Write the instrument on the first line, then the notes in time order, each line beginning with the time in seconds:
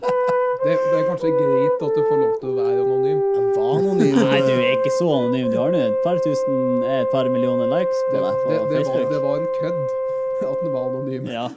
horn
0.02 B4
0.58 C5
1.19 B4
1.79 A4
2.42 G4
4.18 C5
5.09 B4
5.41 C5